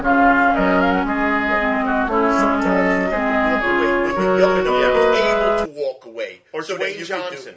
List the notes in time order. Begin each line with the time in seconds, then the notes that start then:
0.00 C#3 C#4 F4 F5
0.54 F#3 A#4 D#5
0.80 F5
0.90 F#5
1.04 G#3 G#4 D#5
1.58 C4
1.85 F#4
2.07 A3 C#4 E4 C#5
2.37 G#3
2.57 A4 D#5
2.64 F#3
3.10 G#3 C4 G#4
3.60 C#3 F4 C#5
4.15 F#3 F#4 A#4
4.64 B3 B4 D#5
4.93 A#3
5.13 G#3 G#4 E5